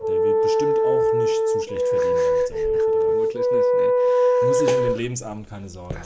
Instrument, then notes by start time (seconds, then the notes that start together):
horn
0.00 A4
1.67 B4
2.51 A4
3.34 B4